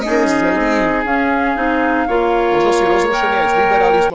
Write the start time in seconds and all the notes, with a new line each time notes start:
0.00 C#4 D#4 G#4 D#5
0.54 C4
1.04 C#4 F5
1.56 C4 D#4
2.07 A#3 F4 C#5
3.11 A#4 G5